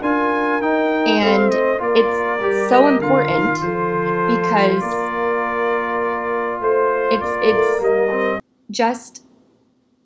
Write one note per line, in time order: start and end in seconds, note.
0.00 0.60 D4
0.00 0.61 F4
0.00 1.20 A#4
0.00 0.61 G#5
0.60 1.20 D#4
0.60 1.21 D#4
0.60 1.21 G5
1.20 1.80 A3
1.20 1.78 C4
1.20 1.80 C5
1.20 1.50 F5
1.50 1.80 D#5
1.78 2.39 A#3
1.78 2.38 F4
1.78 3.60 A#4
1.78 2.70 D5
2.39 2.99 G3
2.39 3.01 G4
2.70 3.00 D#5
2.99 3.29 D3
2.99 7.78 F4
2.99 3.60 F5
3.30 3.60 D#3
3.61 4.81 F3
3.61 4.79 A4
3.61 4.80 C5
4.79 6.60 A#3
4.79 6.59 A#4
4.79 6.60 D5
6.60 7.20 A3
6.60 7.18 C5
6.60 7.20 C5
7.18 7.51 A#3
7.18 8.38 A#4
7.18 7.80 D5
7.53 7.80 A3
7.78 8.40 G3
7.78 8.08 A#3
7.78 8.40 D#5
8.10 8.40 C4